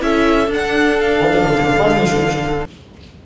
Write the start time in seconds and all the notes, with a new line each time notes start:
0.00 C#4 E4 A4 E5
0.47 D4
0.53 F#5
1.00 F5
1.47 D3